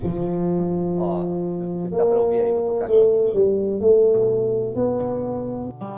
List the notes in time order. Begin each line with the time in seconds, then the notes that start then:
0.03 F3
1.90 A#3
2.87 A3
3.33 G3
3.80 A3
4.75 B3